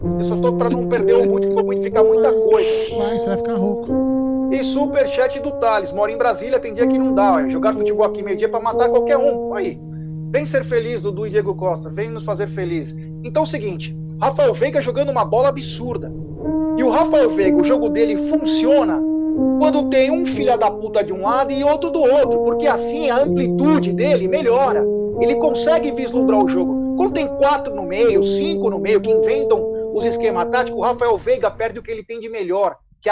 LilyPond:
\new Staff \with { instrumentName = "tuba" } { \time 4/4 \tempo 4 = 62 f4 g4 a4 ais4 | c'4 cis'2 c'4 | gis4 ais4 dis2~ | dis1~ |
dis4 dis'4 d'4 dis'4 | c'4 gis4 cis'4 ais4 | f4 fis8 gis8 ais4 c'4 | cis'4 g4 a4 ais4 | }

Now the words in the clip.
Eu só tô para não perder o muito, muito, ficar muita Vai. coisa. Vai, você vai ficar rouco. E superchat do Thales. Mora em Brasília, tem dia que não dá. Ó. Jogar futebol aqui meio-dia para matar qualquer um. Olha aí. Vem ser feliz, Dudu e Diego Costa. Vem nos fazer felizes. Então é o seguinte: Rafael Veiga jogando uma bola absurda. E o Rafael Veiga, o jogo dele funciona quando tem um filha da puta de um lado e outro do outro. Porque assim a amplitude dele melhora. Ele consegue vislumbrar o jogo. Quando tem quatro no meio, cinco no meio, que inventam os esquemas táticos, o Rafael Veiga perde o que ele tem de melhor, que é